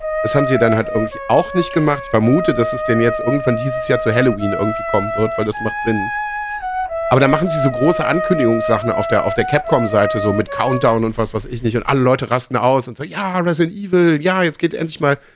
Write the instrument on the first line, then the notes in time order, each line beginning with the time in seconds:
flute
0.00 D#5
0.52 E5
0.82 D#5
1.10 C#5
2.18 D#5
4.38 E5
5.52 G#5
6.60 F#5
6.88 E5
7.15 D#5
7.44 E5
7.70 D#5
8.80 E5
9.36 F#5
9.63 E5
9.89 D#5
10.46 C#5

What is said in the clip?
Das haben sie dann halt irgendwie auch nicht gemacht. Ich vermute, dass es denn jetzt irgendwann dieses Jahr zu Halloween irgendwie kommen wird, weil das macht Sinn. Aber da machen sie so große Ankündigungssachen auf der, auf der Capcom-Seite, so mit Countdown und was weiß ich nicht. Und alle Leute rasten aus und so, ja, Resident Evil, ja, jetzt geht endlich mal